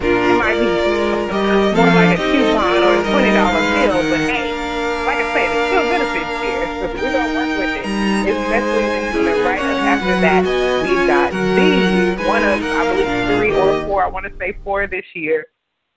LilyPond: <<
  \new Staff \with { instrumentName = "violin" } { \time 4/4 \tempo 4 = 138 ais'4 d''2 dis''4 | f''4 dis''4 d''4 dis''4 | f''4 fis''4 f''2~ | f''1 |
g''2 ais''4 gis''4~ | gis''2 fis''2 | gis''2 fis''2 | gis''4 fis''8 f''16 fis''16 f''4 dis''4 | }
  \new Staff \with { instrumentName = "violin" } { \time 4/4 f'4 ais'2. | a'4 g'8 a'8 ais'2 | b'4 ais'2.~ | ais'1~ |
ais'2. c''4~ | c''4 gis'4 cis''4 b'8 ais'8 | dis''4 cis''8 b'8 ais'2 | b'4 ais'4. gis'8 g'4 | }
  \new Staff \with { instrumentName = "viola" } { \time 4/4 d'4 f'2 g'4 | c'8 d'8 dis'4 f'4 dis'4~ | dis'2 d'2~ | d'1 |
dis'1~ | dis'4 e'8 dis'8 cis'4 fis'4~ | fis'4 f'4 fis'4. f'8 | dis'2 d'4 ais4 | }
  \new Staff \with { instrumentName = "cello" } { \time 4/4 ais,4 ais4 gis4 g4 | f4 c'4 ais8 gis8 g4 | gis4 dis4 ais2~ | ais1 |
dis'2 g4 gis4~ | gis4 cis'8 b8 ais8 gis8 fis4 | b4 cis'4 fis2 | gis4 ais4 ais,4 dis4 | }
>>